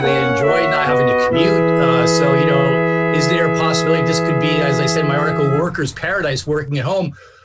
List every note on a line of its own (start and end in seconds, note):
0.00 0.85 A#3
0.00 0.46 C#4
0.00 0.87 C#5
0.00 0.42 F#5
0.42 1.33 F#4
0.42 0.86 E5
0.85 1.28 B3
0.85 5.66 B4
0.85 1.31 D#5
1.31 5.65 E3
1.31 5.68 G#4
1.31 5.66 E5